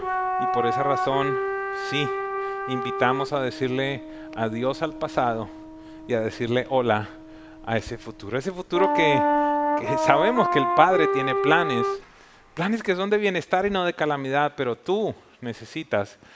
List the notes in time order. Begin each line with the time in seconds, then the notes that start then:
0.00 F#4
1.11 G4
3.27 D#4
8.73 D4
9.83 D#4
10.34 F4
10.89 G4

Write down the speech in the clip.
Y por esa razón, sí, invitamos a decirle adiós al pasado y a decirle hola a ese futuro. Ese futuro que, sabemos que el Padre tiene planes, planes que son de bienestar y no de calamidad, pero tú necesitas